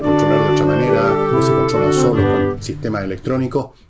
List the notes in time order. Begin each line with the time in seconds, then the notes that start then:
0.00 D3 D4 F#4 D5
0.64 C5
0.85 G3 G4 B4
1.06 A4
1.29 C3 E4
1.71 D3 D4 F#4
1.93 C4
2.12 G2 B3 D4 G4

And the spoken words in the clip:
controlar de otra manera o se controlan solos con sistemas electrónicos.